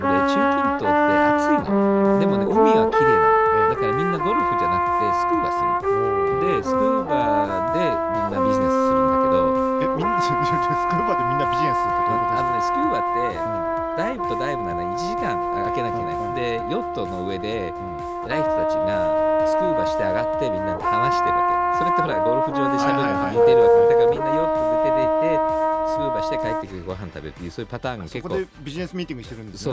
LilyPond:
\new Staff \with { instrumentName = "trombone" } { \time 4/4 \tempo 4 = 72 cis'4 d'4 g4 a8 a'8~ | a'8 g'8 f'2 g'4 | c'8 d'8 e'4 c'2 | f'1 |
e'4 f'2.~ | f'2 dis'2~ | dis'4 f'4. dis'8 cis'4 | ais4 dis'2. | }